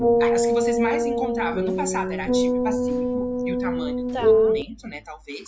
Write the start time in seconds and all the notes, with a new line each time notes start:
0.00 A#3
1.53 F#3
2.26 B3
4.21 A3